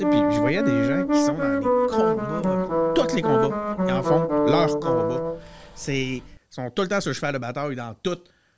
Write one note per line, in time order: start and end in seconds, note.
0.00 0.53 D4
0.53 1.07 C#4
1.07 1.34 D4
1.37 1.61 C#4
1.61 1.88 B3
1.90 2.15 A3
2.15 2.42 G#3
2.42 2.67 F#3
2.67 3.20 E3
3.21 3.48 A3
3.49 3.75 G#3
3.77 4.02 F#3
4.02 4.27 E3
4.27 4.81 D3
4.81 5.35 E3